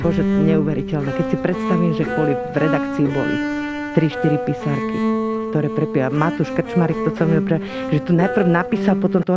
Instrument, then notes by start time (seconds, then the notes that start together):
double bass
0.00 G3
1.05 C4
1.52 A3
2.06 B3
2.54 C#4
3.09 D4
4.10 B3
4.61 A3
6.16 D4
6.41 C4
6.64 A#3
6.91 A3
7.17 G3
7.67 C4
8.21 B3
8.72 G3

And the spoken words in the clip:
bože, neuveriteľné. Keď si predstavím, že boli v redakcii boli 3-4 písarky, ktoré prepíja. Matúš Krčmarik to mňa pre... že tu najprv napísal, potom to